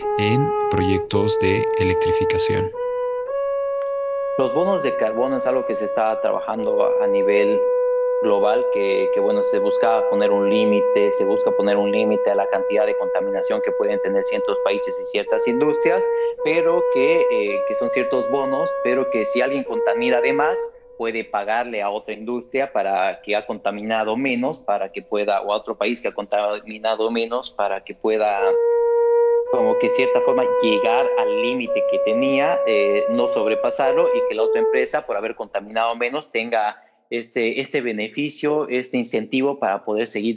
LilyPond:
\new Staff \with { instrumentName = "horn" } { \time 4/4 \tempo 4 = 55 gis'4 a'4. b'8 cis''4~ | cis''2 b'2~ | b'1~ | b'2 ais'4 b'4 |
cis''2 ais'4 b'4~ | b'1~ | b'2 ais'4 b'4~ | b'4 cis''2 b'8 a'8 | }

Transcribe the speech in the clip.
en proyectos de electrificación? Los bonos de carbono es algo que se está trabajando a nivel global que, bueno, se busca poner un límite, se busca poner un límite a la cantidad de contaminación que pueden tener ciertos países y ciertas industrias, pero que, eh, que son ciertos bonos, pero que si alguien contamina de más, puede pagarle a otra industria para que ha contaminado menos, para que pueda, o a otro país que ha contaminado menos, para que pueda como que cierta forma llegar al límite que tenía, eh, no sobrepasarlo y que la otra empresa, por haber contaminado menos, tenga este, este beneficio, este incentivo para poder seguir